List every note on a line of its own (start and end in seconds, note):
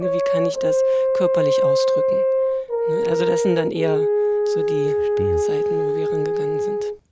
0.00 0.54 C#5
0.54 2.68 C5
2.68 3.74 A#4
3.74 6.95 G#4